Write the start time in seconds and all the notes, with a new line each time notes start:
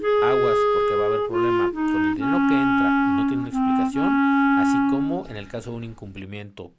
0.00 G#4
1.30 F4
1.72 D#4
2.16 C#4
3.50 C4
3.91 C#4